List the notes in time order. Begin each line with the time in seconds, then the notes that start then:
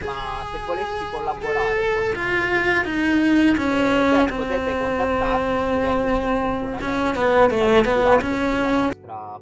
0.01 G#4
1.42 A4
2.15 F4
2.84 D#4
3.57 C#4
4.29 C4
6.80 C#4
7.15 B3
7.50 A3
7.84 B3
8.21 C#4